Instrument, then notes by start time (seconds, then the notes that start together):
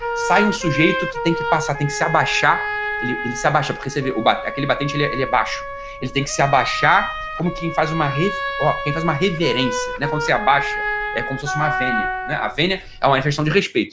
oboe
0.00 A#4
0.60 C5
1.14 A#4
1.73 G#4
3.99 C#5
6.27 D#5
7.44 C#5
9.41 B4
10.01 A#4
10.32 G#4
11.44 F#4